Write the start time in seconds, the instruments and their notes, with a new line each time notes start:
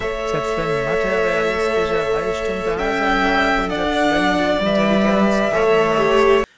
0.00 cello A3, viola A4, violin C#5 E5
2.77 cello C#4, violin E5 G5
3.68 cello D4, violin D5 F#5
4.59 cello G3, viola B4
4.65 violin E5
5.52 cello A3, viola A4, violin C#5
5.97 viola G4